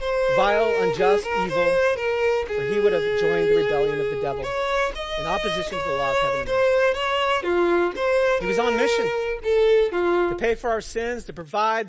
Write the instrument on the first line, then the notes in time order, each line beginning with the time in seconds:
violin
0.00 C5
0.46 A#4
0.98 G#4
1.23 A#4
1.49 C5
1.96 A#4
2.47 G#4
4.42 C#5
4.95 D#5
5.71 C#5
6.46 C5
6.94 C#5
7.42 F4
7.96 C5
8.40 A#4
9.43 A4
9.92 F4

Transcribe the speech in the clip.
vile, unjust, evil, for he would have joined the rebellion of the devil in opposition to the law of heaven and earth. He was on mission to pay for our sins, to provide